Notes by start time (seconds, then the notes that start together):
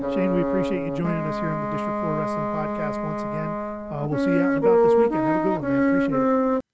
0.00 C#3
1.03 G#3
4.10 C#4
4.60 A#3
5.09 D#4
5.60 C#4
6.10 C4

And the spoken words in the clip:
Shane, we appreciate you joining us here on the District 4 Wrestling Podcast once again. Uh, we'll see you out and about this weekend. Have a good one, man. Appreciate it.